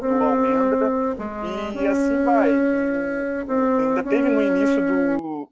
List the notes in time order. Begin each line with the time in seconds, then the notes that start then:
0.00 C4
1.18 G#3
1.73 C#4
3.47 C4
4.04 C#4